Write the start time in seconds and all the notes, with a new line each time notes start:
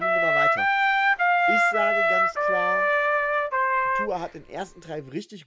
0.00 E5
0.56 G5
1.18 F5
1.73 E5
2.36 D5
3.51 C5